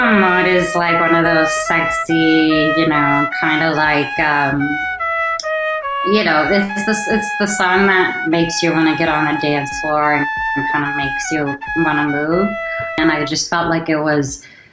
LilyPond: \new Staff \with { instrumentName = "trumpet" } { \time 4/4 \tempo 4 = 144 dis''2 e''4 dis''4 | e''4 fis''4 dis''4 e''4 | fis''4 gis''2 fis''4 | e''4 dis''4 cis''4 fis''4 |
gis''2 fis''2 | gis''1 | a''2 gis''4 fis''8 gis''16 a''16 | gis''4 fis''8 e''2~ e''8 | }